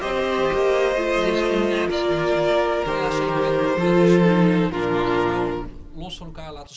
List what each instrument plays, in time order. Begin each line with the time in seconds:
0.00 cello C4, viola G4, violin C5 D#5
0.52 cello A#3
0.95 cello A3, viola F4
1.88 cello A#3, violin A#4 D5
2.85 cello D#3, viola G4, violin C5
3.76 cello F3, viola F4, violin A4
4.24 viola D#4
4.70 cello A#2, viola D4, violin F4 A#4